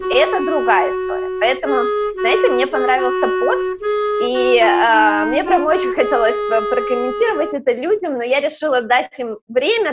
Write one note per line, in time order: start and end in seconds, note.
0.00 1.62 F#4
1.62 2.14 G#4
2.14 2.68 F#4
2.70 2.94 G#4
2.94 3.75 F#4
3.79 4.31 G#4
4.31 4.58 F#4
4.58 4.85 F4
4.87 5.41 D#4
5.43 5.67 F4
5.67 5.94 F#4
5.95 7.56 G#4